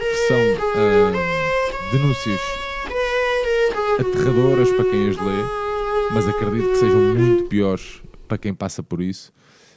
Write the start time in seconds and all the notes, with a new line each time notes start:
0.00 A#4
0.58 G#4
1.14 C5
1.72 C#5
2.89 B4
3.44 A#4
3.74 G#4
4.01 F#4
5.17 G#4
6.58 F#4
7.17 F4